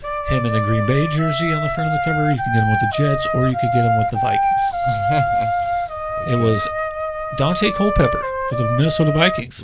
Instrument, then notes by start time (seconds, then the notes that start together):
flute
0.02 D5
1.18 E5
1.76 F5
2.37 G5
2.91 D#5
3.52 F5
4.14 G5
4.71 F5
5.88 D#5
7.63 D5
8.21 C5
8.51 D5
8.82 D#5